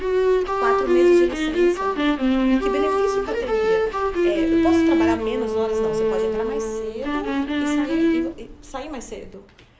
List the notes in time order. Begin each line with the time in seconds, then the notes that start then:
0.00 F#4
0.47 G4
0.86 F4
1.32 D#4
1.53 F4
1.76 G4
1.96 D4
2.17 C4
2.60 G4
3.26 A4
3.34 A#4
3.47 A4
3.92 G4
4.14 F4
4.34 E4
5.19 A3
7.04 D4
7.24 C#4
7.47 D4
7.88 E4